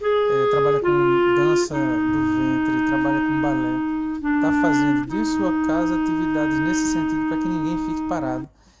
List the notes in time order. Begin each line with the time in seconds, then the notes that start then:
0.00 G#4
0.81 F4
1.70 D#4
4.21 D4
5.07 D#4